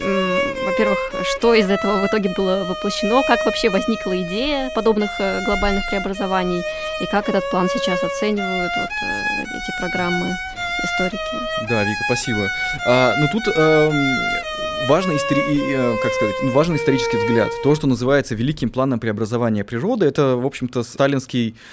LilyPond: \new Staff \with { instrumentName = "violin" } { \time 4/4 \tempo 4 = 108 cis''4 c''4 cis''8 dis''8 e''4 | dis''1~ | dis''4 f''2 dis''4~ | dis''4 cis''2 f''4 |
gis''4 fis''2 f''4 | dis''4 gis''4 fis''4 f''4 | fis''4 f''4 dis''4 cis''4 | c''2 ais'2 | }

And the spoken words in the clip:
во-первых, что из этого в итоге было воплощено, как вообще возникла идея подобных э, глобальных преобразований, и как этот план сейчас оценивают вот э, эти программы историки. Да, Вика, спасибо. А, ну тут э, важно, истори... Э, как сказать, ну, важен исторический взгляд. То, что называется великим планом преобразования природы, это, в общем-то, сталинский